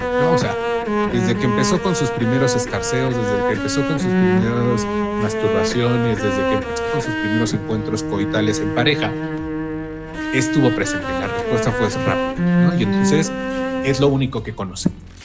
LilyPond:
\new Staff \with { instrumentName = "cello" } { \time 4/4 \tempo 4 = 136 b4 ais4 gis8 fis8 gis4 | ais4 b4 ais4 b4 | cis'4 fis4 gis2 | a4 ais4 c'4 ais4 |
dis'4 dis2.~ | dis2. dis'4~ | dis'8 d'8 c'8 ais8 a8 b8 c'4 | f4 g4 c'2 | }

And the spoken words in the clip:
¿no? O sea, desde que empezó con sus primeros escarceos, desde que empezó con sus primeras masturbaciones, desde que empezó con sus primeros encuentros coitales en pareja, estuvo presente. La respuesta fue rápida, ¿no? Y entonces es lo único que conoce.